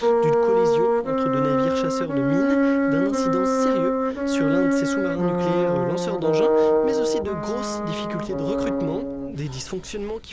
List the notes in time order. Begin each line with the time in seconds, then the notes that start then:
0.00 A#3
1.04 C4
2.07 C#4
3.10 C4
4.14 C#4
5.18 F3
6.20 D#3
7.24 G#3
8.27 C#3